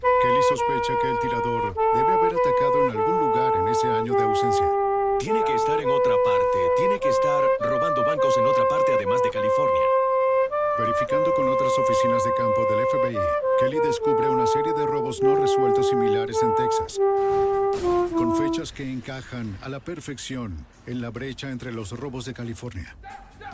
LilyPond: \new Staff \with { instrumentName = "saxophone" } { \time 4/4 \tempo 4 = 103 b'4 ais'2 a'4 | b'4 a'2 g'4~ | g'4 a'4 b'2 | c''4 d''4 c''4. b'8 |
c''2 d''4 c''4~ | c''2~ c''8 d''8 c''8 ais'8 | a'2 g'2 | a'4 g'4. f'8 e'4 | }